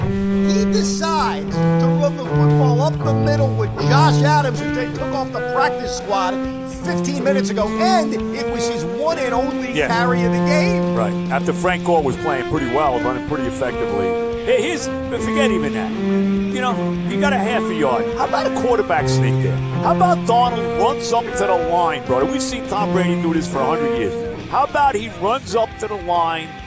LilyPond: \new Staff \with { instrumentName = "double bass" } { \time 4/4 \tempo 4 = 79 g2 e4 d4 | a,4 d4 d'8 c'8 b4 | c'4 f8 g8 a4 ais4 | c'4 f2. |
f'8 e'8 d'8 c'8 ais4. c'8 | a4 g4 f8 g8 a8 ais8 | c'4 c4 f4 ais4 | b4 c'4 f4 ais4 | }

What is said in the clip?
He decides to run the football up the middle with Josh Adams, who took off the practice squad 15 minutes ago, and it was his one and only Yeah. carry of the game. Right. After Frank Gore was playing pretty well, running pretty effectively. Hey, here's, but forget even that. You know, you got a half a yard. How about a quarterback sneak there? How about Donald runs up to the line, brother? We've seen Tom Brady do this for 100 years. How about he runs up to the line